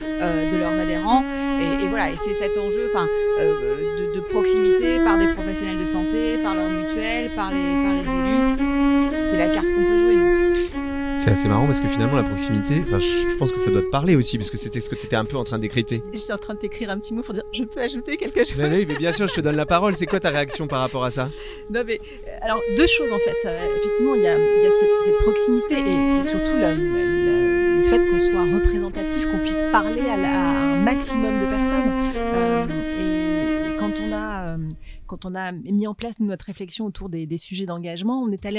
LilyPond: \new Staff \with { instrumentName = "viola" } { \time 4/4 \tempo 4 = 56 dis'4 cis'4 gis'2 | fis'8 e'8 dis'2 cis'8 c'8 | cis'8 dis'8 f'4 cis'2 | f'8 fis'8 gis'2.~ |
gis'1~ | gis'4 ais'4 gis'2 | cis'8 dis'8 f'2 dis'4 | cis'4 c'4 ais8 dis'4. | }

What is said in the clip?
de leurs adhérents. Et, et voilà, et c'est cet enjeu, enfin, de, de proximité par des professionnels de santé, par leur mutuelle, par les, par les élus. C'est la carte qu'on peut jouer, nous. C'est assez marrant parce que finalement, la proximité, enfin, je, pense que ça doit te parler aussi, parce que c'était ce que tu étais un peu en train d'écrire. J'étais en train de t'écrire un petit mot pour dire je peux ajouter quelque chose. oui, mais bien sûr, je te donne la parole. C'est quoi ta réaction par rapport à ça? Non, mais euh, alors, deux choses en fait. Euh, effectivement, il y a, cette, proximité et surtout le, fait qu'on soit représentatif, qu'on puisse parler à, un maximum de personnes. Euh, et, quand, on a, quand on a mis en place notre réflexion autour des, sujets d'engagement, on est allé